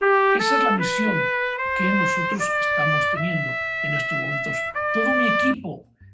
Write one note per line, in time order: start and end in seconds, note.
0.01 0.38 G4
0.38 0.78 A4
0.79 1.58 B4
1.58 2.36 C5
2.39 3.15 D5
3.15 4.73 E5
4.74 5.53 D5